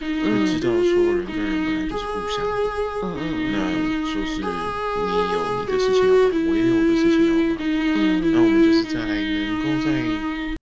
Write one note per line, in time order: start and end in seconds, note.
0.01 0.61 D#4
0.61 1.24 F4
1.28 1.90 D#4
1.90 3.16 G#4
3.16 4.42 D#4
4.42 5.67 G#4
5.67 6.30 F#4
6.31 7.57 E4
7.58 8.22 D#4
8.22 8.84 E4
8.84 10.56 D#4